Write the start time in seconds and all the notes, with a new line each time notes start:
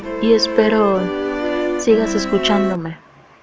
0.00 A3 E4 A4 C5
0.92 B3 D4 G4 D5
1.39 F4
1.86 G3 C4 E4 E5
2.32 A3 F#4